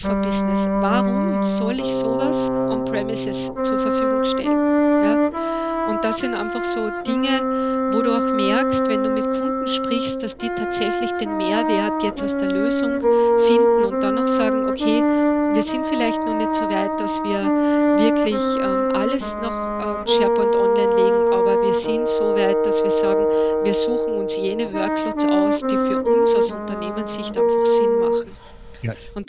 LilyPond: \new Staff \with { instrumentName = "bassoon" } { \time 4/4 \tempo 4 = 68 g2 c2 | c'4 d'4 e'4 f'4 | c'2.~ c'8. f'16~ | f'8. dis'4 cis'4 ais4 c'16~ |
c'8. d'4 dis'2 d'16~ | d'8. c'4 gis4 ais4~ ais16~ | ais8. dis2.~ dis16 | dis'8 d'8 c'8 ais8 gis4 ais4 | }